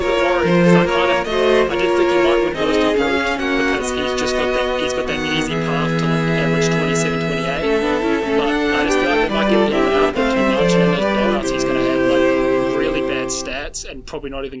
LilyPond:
<<
  \new Staff \with { instrumentName = "violin" } { \time 4/4 \tempo 4 = 142 cis''4 c''4 cis''4 dis''4 | cis''2 dis''4 f''4 | fis''4 dis''2. | fis''4 e''2.~ |
e''1 | fis''4 g''4 d''4 e''4 | f''8 e''8 d''2 c''4~ | c''1 | }
  \new Staff \with { instrumentName = "violin" } { \time 4/4 ais'4. a'8 ais'4 c''4 | ais'2 gis'2 | fis'1~ | fis'4 gis'2.~ |
gis'2 a'2~ | a'4 g'8 a'8 b'8 a'8 g'4 | c''2 b'4 g'4~ | g'1 | }
  \new Staff \with { instrumentName = "viola" } { \time 4/4 f'2. fis'4 | f'2 dis'4 cis'4~ | cis'4 b2.~ | b1~ |
b2 cis'8 d'8 e'8 cis'8 | d'2 g'8 f'8 e'8 d'8 | c'4 a'4 g'8 f'8 e'4~ | e'1 | }
  \new Staff \with { instrumentName = "cello" } { \time 4/4 ais4 f4 ais4 a4 | ais2 c'4 cis'4 | ais4 b2. | dis4 e2.~ |
e2 a8 b8 cis'8 a8 | d'8 c'8 b8 a8 g4 c'8 b8 | a8 g8 f4 g4 c4~ | c1 | }
>>